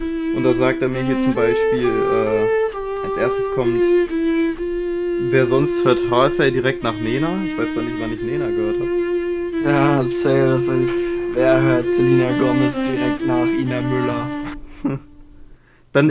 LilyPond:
\new Staff \with { instrumentName = "viola" } { \time 4/4 \tempo 4 = 132 e'2 c'4 a'4 | g'4 a'4 g'2 | f'4 e'4 f'2~ | f'2. dis'4~ |
dis'2 f'2~ | f'4 e'4 f'2~ | f'4 e'4 f'4 d'4 | c'8 d'8 e'4 d'2 | }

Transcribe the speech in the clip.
Und da sagt er mir hier zum Beispiel, äh, als erstes kommt, wer sonst hört Harsey direkt nach Nena. Ich weiß zwar nicht, wann ich Nena gehört habe. Ja, safe. safe. Wer hört Selena Gomez direkt nach Ina Müller? Dann